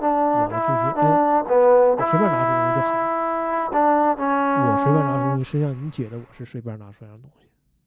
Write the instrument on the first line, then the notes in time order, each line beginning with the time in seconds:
trombone
0.00 D4
0.50 E4
0.95 D4
1.48 B3
1.99 E4
3.72 D4
4.17 C#4